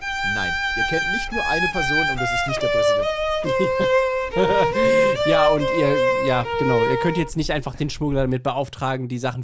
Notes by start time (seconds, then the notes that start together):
0.00 G5
1.31 G#5
1.73 G5
2.17 F5
2.48 D#5
2.59 D5
3.02 D#5
3.44 C5
4.31 A#4
4.72 C5
5.15 D5
5.59 C5
6.43 A#4